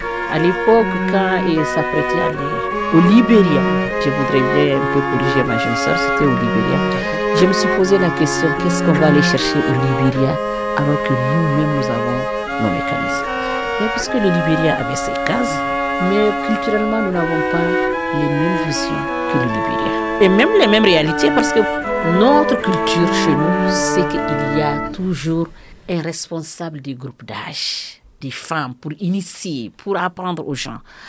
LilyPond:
<<
  \new Staff \with { instrumentName = "trumpet" } { \time 4/4 \tempo 4 = 77 cis''2 dis''4 cis''4 | dis''2 cis''4 f''4 | dis''2 cis''2~ | cis''4 dis''2. |
f''4 fis''4 gis''4 f''4~ | f''2 fis''4 gis''4~ | gis''4 a''2 fis''4 | e''8 d''8 cis''4 d''4 e''4 | }
  \new Staff \with { instrumentName = "saxophone" } { \time 4/4 ais'2 b'4 cis''4~ | cis''4 c''4 gis'4 cis''4~ | cis''4 c''4 gis'2 | g'4 c''2. |
cis''2 dis''4 cis''4~ | cis''2 b'2 | cis''2. a'4 | b'4 a'2. | }
  \new Staff \with { instrumentName = "cello" } { \time 4/4 f'4 fis'2~ fis'8 gis'8 | ais'4 gis'8 fis'8 f'4 gis'4 | ais'4 gis'8 fis'8 f'4 cis'8 f'8 | dis'8 cis'8 gis'2.~ |
gis'4 ais'4 gis'2~ | gis'2 fis'4 e'4~ | e'2. d'4 | b4 e'4 d'2 | }
  \new Staff \with { instrumentName = "cello" } { \time 4/4 ais4 fis4 b4 ais8 gis8 | fis4 gis4 cis4 cis'4 | fis4 gis4 cis4 f4 | ais4 gis2. |
cis'4 c'8 ais8 c'4 cis'4~ | cis'2 dis'4 e'8 dis'8 | cis'8 b8 a2 d'4 | gis4 a8 g8 fis8 d8 a,4 | }
>>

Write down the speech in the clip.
À l'époque, quand il s'apprêtait à aller au Libéria, mhm. je voudrais bien un peu corriger ma jeune sœur, c'était au Libéria. Je me suis posé la question, qu'est-ce qu'on va aller chercher au Libéria alors que nous-mêmes, nous avons nos mécanismes mais puisque le Libéria avait ses cases, mais culturellement, nous n'avons pas les mêmes visions que le Libéria. Et même les mêmes réalités parce que notre culture chez nous, c'est qu'il y a toujours un responsable des groupes d'âge des femmes pour initier, pour apprendre aux gens.